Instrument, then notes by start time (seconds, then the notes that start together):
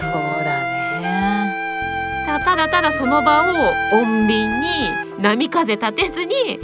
trumpet
0.00 F5
1.02 G5
2.52 D#5
3.04 F5
3.54 G5
4.02 G#5